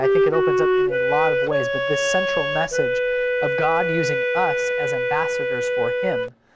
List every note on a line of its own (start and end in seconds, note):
0.00 0.30 G4
0.30 0.89 F#4
0.89 1.49 B4
1.49 2.69 C#5
2.71 6.28 B4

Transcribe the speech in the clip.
I think it opens up in a lot of ways, but this central message of God using us as ambassadors for Him